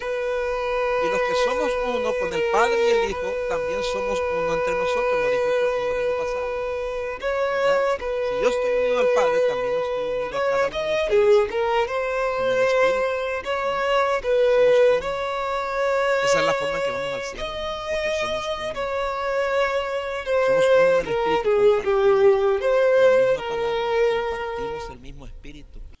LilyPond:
\new Staff \with { instrumentName = "violin" } { \time 4/4 \tempo 4 = 77 b'2. ais'4 | b'1~ | b'4~ b'16 cis''4 b'4.~ b'16~ | b'4~ b'16 cis''8 dis''8 gis'8 ais'8 c''8.~ |
c''4~ c''16 cis''4 b'4 cis''8.~ | cis''2~ cis''16 dis''4.~ dis''16 | cis''2 c''4 ais'8 gis'8 | g'4 c''4 ais'2 | }